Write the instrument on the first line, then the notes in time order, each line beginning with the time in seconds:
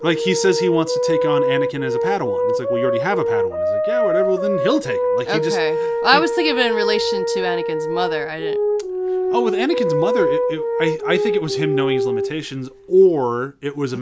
horn
0.00 A#4
0.84 B4
1.74 A#4
2.19 B4
2.61 C#5
3.08 A#4
3.51 D#5
4.37 C#5
4.83 B4
5.25 A#4
8.38 G#4
8.81 F#4
9.68 B4
10.55 A#4
10.99 G#4
11.45 G4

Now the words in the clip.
Like he says he wants to take on Anakin as a Padawan. It's like, well, you already have a Padawan. He's like, yeah, whatever. Well, then he'll take him. Like he okay. just. Well, I was thinking of it in relation to Anakin's mother. I didn't. Oh, with Anakin's mother, it, it, I I think it was him knowing his limitations, or it was a mm-hmm.